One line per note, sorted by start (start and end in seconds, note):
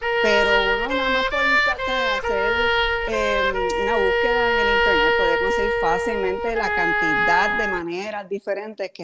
0.01 0.89 A#4
0.89 1.30 C5
1.30 1.74 D5
1.77 2.22 C5
2.23 3.11 A#4
3.11 3.53 C5
3.53 6.51 A#4
6.54 7.81 G#4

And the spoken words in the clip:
pero uno nada más por hacer em, una búsqueda en el internet puede conseguir fácilmente la cantidad de maneras diferentes que